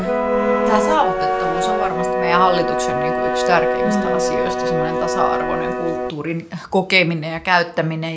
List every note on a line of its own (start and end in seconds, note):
0.00 0.98 G#3
0.00 0.96 B3
0.00 0.97 B4
0.00 0.94 E5
0.96 1.89 A#3
0.96 6.10 F#4
0.96 1.91 C#5
0.96 1.90 F#5
1.89 6.10 B3
1.89 6.10 B4
1.89 6.10 D#5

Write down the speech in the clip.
Tämä saavutettavuus on varmasti meidän hallituksen niin kuin yksi tärkeimmistä mm. asioista, semmoinen tasa-arvoinen kulttuurin kokeminen ja käyttäminen.